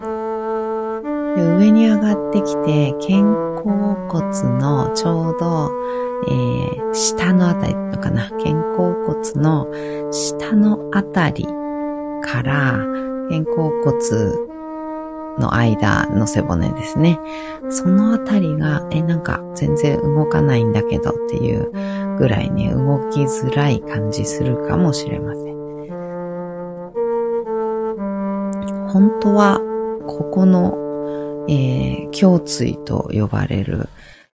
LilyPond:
\new Staff \with { instrumentName = "bassoon" } { \time 4/4 \tempo 4 = 58 a4 d'4 d4 e8 fis8 | g8 a8 b4. a8 g4 | a4 d2 d'4 | c'4 ais4 dis'4 d'4 |
dis'4 c'4 f4 ais4~ | ais4 g4 a4 d4~ | d4 f4 ais8 a8 g4 | a4 d2. | }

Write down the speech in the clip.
で上に上がってきて、肩甲骨のちょうど、えー、下のあたりのかな。肩甲骨の下のあたりから、肩甲骨の間の背骨ですね。そのあたりが、え、なんか全然動かないんだけどっていうぐらいね、動きづらい感じするかもしれません。本当は、ここの、えー、胸椎と呼ばれる